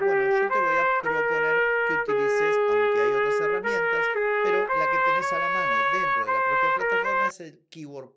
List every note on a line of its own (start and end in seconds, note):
0.00 0.49 G4
0.49 1.02 C5
1.04 2.07 A#4
2.07 3.63 G#4
3.63 4.15 A#4
4.15 4.67 G#4
4.68 5.20 C5
5.20 6.25 C#5
6.27 6.79 C5
6.79 7.04 A#4
7.04 7.30 C5